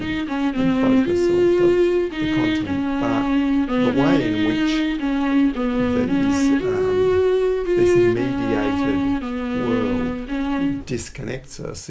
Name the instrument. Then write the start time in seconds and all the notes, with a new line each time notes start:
viola
0.00 D#4
0.27 C#4
0.53 C4
1.05 F4
2.11 D#4
2.66 C#4
3.67 B3
3.93 C#4
4.19 D#4
4.99 C#4
5.55 B3
6.08 C#4
6.60 F#4
7.65 F4
8.16 C#4
9.21 B3
10.28 C#4